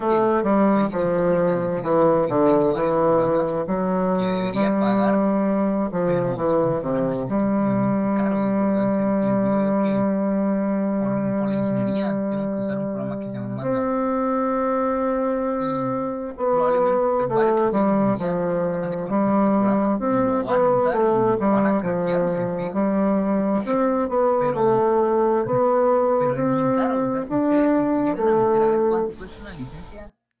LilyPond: \new Staff \with { instrumentName = "bassoon" } { \time 4/4 \tempo 4 = 66 a8 g8 f4 e8 d8 e4 | fis4 g4. f8 e8 c8 | g1~ | g2. c'4~ |
c'2 b4 a8 g8 | f4 g4 c'8 b8 a8 g8 | f4 g4 c'8 b8 a4 | b4 c'4 d'4 a4 | }